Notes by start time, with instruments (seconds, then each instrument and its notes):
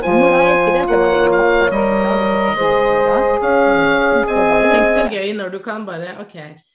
0.00 bassoon F3, saxophone F4, horn C5, oboe G#5
0.87 bassoon A#3, horn C#5, oboe F#5
1.31 oboe F5
1.70 bassoon G3, saxophone A#4, oboe D#5
2.54 bassoon G#3, saxophone G#4, horn C5
3.41 bassoon C#4, horn C#5, oboe F5
4.27 bassoon C4, horn D#5, oboe G#5